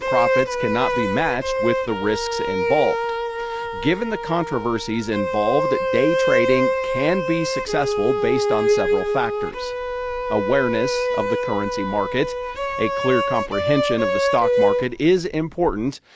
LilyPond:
\new Staff \with { instrumentName = "violin" } { \time 4/4 \tempo 4 = 129 c''4 b'2 c''4 | ais'1~ | ais'2. c''4~ | c''1~ |
c''8 gis'2.~ gis'8~ | gis'8 b'2.~ b'8~ | b'2. cis''4~ | cis''4 d''4 cis''4 b'4 | }